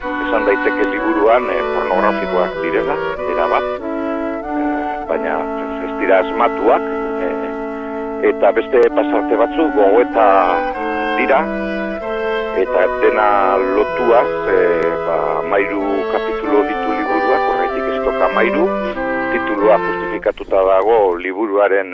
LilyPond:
<<
  \new Staff \with { instrumentName = "flute" } { \time 4/4 \tempo 4 = 95 b'4. cis''8 d''4 e''4 | b'8 cis''8 d''4 e''4 fis''4 | e''1~ | e''2 fis''2 |
g''4 fis''4 e''2 | dis''4. e''2~ e''8~ | e''2 fis''4 g''4 | e''4 d''4 c''2 | }
  \new Staff \with { instrumentName = "oboe" } { \time 4/4 fis'2 b'2~ | b'8 ais'8 b'4 a'2~ | a'1~ | a'1 |
b'4 c''4 b'4 c''4 | b'1~ | b'4 cis''4 d''2~ | d''8 c''4 b'8 g'4 a'4 | }
  \new Staff \with { instrumentName = "clarinet" } { \time 4/4 d'4. e'8 fis'4 e'8 fis'8 | g'4 fis'4 e'4 d'4 | cis'1~ | cis'2 d'2~ |
d'4 dis'4 e'4 a'4 | fis'2 gis'2~ | gis'4 a'2 g'4~ | g'4.~ g'16 f'16 e'4 f'4 | }
  \new Staff \with { instrumentName = "bassoon" } { \time 4/4 b2~ b8 a8 g8 fis8 | e4 b4 cis'4 d'4 | a1~ | a2 d'4 cis'4 |
b4 a4 g4 a4 | b4 b,4 e2~ | e4 a4 d'8 c'8 b4 | c'4 g4 c4 f4 | }
>>